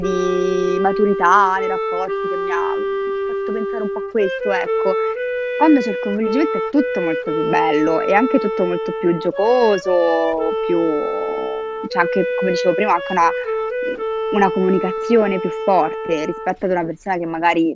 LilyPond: \new Staff \with { instrumentName = "clarinet" } { \time 4/4 \tempo 4 = 116 g'2. a'4 | g'1 | c''8 b'8 a'4 b'2 | a'4 b'4 a'2~ |
a'2 cis''4 d''4 | a'2. b'4~ | b'4 cis''8 b'8 a'8 b'8 a'4~ | a'1 | }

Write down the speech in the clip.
di maturità nei rapporti che mi ha fatto pensare un po' a questo, ecco. Quando c'è il coinvolgimento è tutto molto più bello e anche tutto molto più giocoso, più, c'è anche, come dicevo prima, anche una, una comunicazione più forte rispetto ad una persona che magari